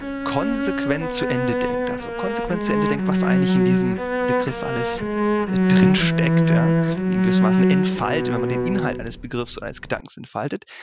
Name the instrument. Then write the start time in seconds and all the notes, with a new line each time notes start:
cello
0.00 C#4
1.00 B3
1.99 A#3
2.50 G#3
2.98 F#3
3.96 B3
4.49 A#3
4.99 G#3
5.47 F#3
5.99 E3
6.95 F#3
7.99 B2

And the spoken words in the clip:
konsequent zu Ende denkt, also konsequent zu Ende denkt, was eigentlich in diesem Begriff alles äh, drin steckt, ja, und ihn gewissermaßen entfaltet, wenn man den Inhalt eines Begriffs oder eines Gedankens entfaltet,